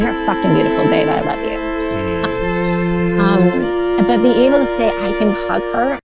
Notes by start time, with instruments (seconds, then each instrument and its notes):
0.00 cello A3, viola C4, violin E4 A4
1.19 viola E4, violin A4 C5
2.40 cello F3, viola F4
3.58 cello A#3, violin A#4 D5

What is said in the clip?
you're fucking beautiful, babe. I love you. Mm. Um, but be able to say, I can hug her